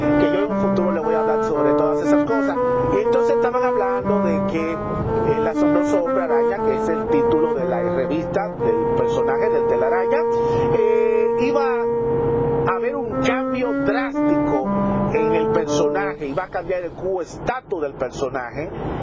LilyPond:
\new Staff \with { instrumentName = "bassoon" } { \time 4/4 \tempo 4 = 119 d'4 g4 a4 d4 | d'8 cis'8 b4 ais4 b4 | g4 gis4 a4 d'4 | c'8 ais8 a4 ais4 f4~ |
f4 ais2.~ | ais1~ | ais2 c'4 cis'4 | d'4 g4 a4 d4 | }